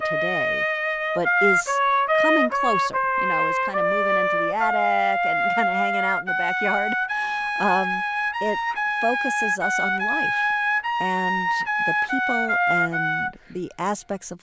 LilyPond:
\new Staff \with { instrumentName = "trumpet" } { \time 4/4 \tempo 4 = 144 dis''2. f''4 | cis''4 dis''4 cis''4 c''4~ | c''4 d''2 f''4~ | f''2. fis''4~ |
fis''4 gis''2. | ais''4 gis''2 fis''4 | gis''2 ais''2 | gis''4 fis''4 f''4 fis''4 | }